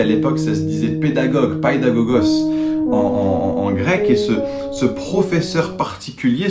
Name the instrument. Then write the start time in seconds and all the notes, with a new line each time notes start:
tuba
0.00 D#3
2.13 D#4
2.86 B3
3.94 G#3
4.33 C#4
5.10 F#3